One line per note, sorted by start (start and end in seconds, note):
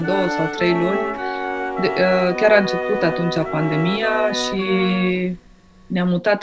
0.00 0.57 D4
0.00 0.58 D4
0.00 0.85 A4
0.00 0.59 F#5
0.57 1.14 A3
0.57 2.29 C#4
0.57 1.16 E5
0.85 1.14 G4
1.14 2.27 A#3
1.14 5.14 F#4
1.14 1.74 F#5
1.75 2.28 E5
2.27 3.41 B3
2.27 3.43 B3
2.27 3.42 D#5
3.42 3.99 A#3
3.42 4.01 C#4
3.42 4.01 E5
3.99 4.56 B3
3.99 4.58 B3
3.99 4.58 D#5
4.57 5.14 F#3
4.57 5.19 A#3
4.57 5.15 C#5